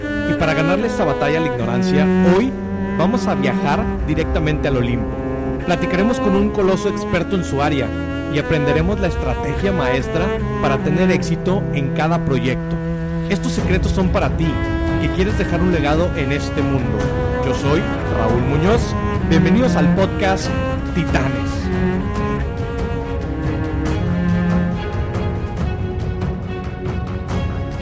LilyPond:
\new Staff \with { instrumentName = "cello" } { \time 4/4 \tempo 4 = 75 d'8 cis'8 b4 fis4 g4~ | g4 c2 c'4 | gis4 cis'4. b8 ais4 | b8 a8 gis8 fis8 e2~ |
e2 e'4 dis'4 | cis'4 b4 cis'8 b8 ais8 gis8 | fis8 f8 ais8 c'8 cis'4 fis8 gis8 | ais4 dis4 f4 ais,4 | }